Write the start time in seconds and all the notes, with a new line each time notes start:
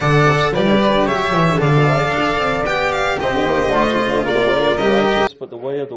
0.00 D3 A4 D5 F#5
0.53 G3 G4 B4 D5
1.05 F#3 C#5 E5
1.33 E3
1.57 D3 A4 D5 F5
2.10 D4
2.37 C4
2.65 B3 G4 G5
2.91 F5
3.19 C4 C5 D#5
3.44 A#3
3.71 A3 F4
4.24 A#3 A#4 D5
4.77 G3 G4 D#5